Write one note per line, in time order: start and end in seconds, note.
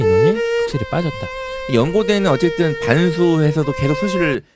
0.00 0.34 A4
0.34 0.70 A#4
0.71 1.80 C5
1.80 3.61 A#4
3.62 4.35 C5